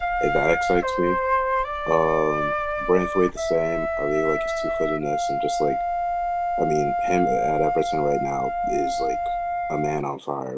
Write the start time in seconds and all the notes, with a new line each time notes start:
0.00 F5
0.82 C5
1.64 D5
3.35 E5
4.99 F5